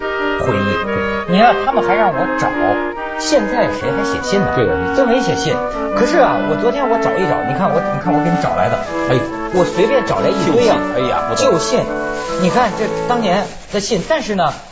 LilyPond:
<<
  \new Staff \with { instrumentName = "flute" } { \time 4/4 \tempo 4 = 142 dis''1 | cis''4 c''4 ais'2 | b'4 cis''4 dis''4 fis''4~ | fis''4 d''2 e''4~ |
e''4 fis''4 d''4 fis''4 | e''4 d''4 cis''8 b'8 cis''4 | a'4 d''2 cis''4 | b'2 a'2 | }
  \new Staff \with { instrumentName = "oboe" } { \time 4/4 ais'4 c''4 cis''4 c''4 | ais'4 gis'2 g'4 | gis'4 fis'2.~ | fis'2 b'2 |
a'2 g'4 a'4 | b'4 gis'4 a'8 gis'8 a'4 | e'4 a'4 e'2 | fis'4 e'8 d'8 cis'2 | }
  \new Staff \with { instrumentName = "clarinet" } { \time 4/4 g'4. gis'8 ais'4 gis'8 g'8 | f'4 dis'4 f'4 dis'4~ | dis'4 cis'4 b4 cis'4~ | cis'4 b8 cis'8 d'2 |
cis'4 d'8 c'8 b4 d'8 cis'8 | b4 e'4. d'8 e'4 | cis'4 d'4 b4 a4~ | a4 gis4 e2 | }
  \new Staff \with { instrumentName = "bassoon" } { \time 4/4 dis'8 d'8 c'4 g4 gis4 | ais4 c'4 d'4 dis'4 | gis4 ais4 b4 ais4~ | ais4 b8 a8 g8 fis8 g4 |
a4 d4 g4 d'4 | gis4 e4 a2 | g4 fis4 gis4 a4 | d4 e4 a,2 | }
>>